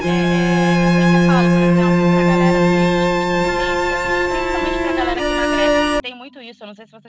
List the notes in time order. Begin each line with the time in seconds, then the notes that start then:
0.00 F3 F4 C5 G#5
1.75 A5
3.44 F4
4.29 E4
5.17 D4 D5 A#5